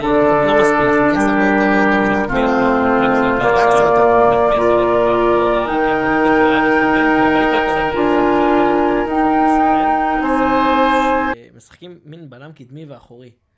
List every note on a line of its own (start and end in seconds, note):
0.00 1.13 D3
0.00 2.28 D4
0.00 1.14 A4
0.00 1.16 D5
1.14 2.29 G3
1.14 2.27 G4
1.14 2.31 A#4
2.27 3.41 A3
2.27 3.39 C4
2.27 4.54 F4
2.27 3.42 C5
3.39 4.52 A#3
3.39 4.54 A#3
3.39 5.67 D5
4.54 5.67 A#2
4.54 5.66 F4
4.54 10.22 A#4
5.66 6.80 D#3
5.66 7.92 D#4
5.66 7.93 G5
6.80 7.93 D#4
7.92 9.05 D4
7.92 9.06 F4
7.92 9.08 G#5
9.05 10.18 D#4
9.05 11.34 D#4
9.05 10.22 G5
10.21 11.34 C4
10.21 11.34 C5
10.21 11.34 G#5